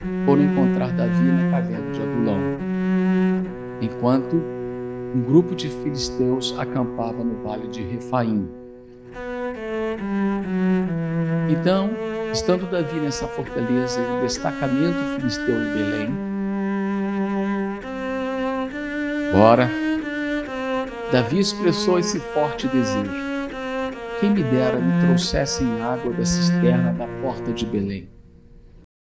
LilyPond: \new Staff \with { instrumentName = "cello" } { \time 4/4 \tempo 4 = 69 fis4 f4 cis4 fis4 | b,1~ | b,2~ b,8 b8 a8 g8 | fis8 e4 a4 ais4 b8~ |
b8 cis'4 d'4 g4.~ | g8 c'4 d'4 dis'8 d'8 c'8 | ais8 gis4 ais8 c'8 cis'8 c'8 ais8 | a8 f8 ais4 f4 ais,4 | }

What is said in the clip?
foram encontrar Davi na caverna de Adulão, enquanto um grupo de filisteus acampava no vale de Refaim. Então, estando Davi nessa fortaleza e o destacamento filisteu em Belém, bora, Davi expressou esse forte desejo. Quem me dera me trouxessem água da cisterna da porta de Belém.